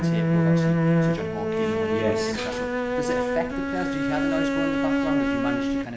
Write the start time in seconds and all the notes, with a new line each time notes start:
0.00 E3
1.17 A3
2.35 B3
3.50 C#4